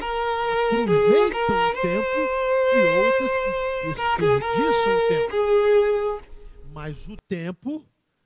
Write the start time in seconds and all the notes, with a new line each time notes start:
0.00 A#4
0.87 G#4
1.32 A#4
1.74 C5
3.96 A#4
4.20 G#4
4.40 A#4
5.31 G#4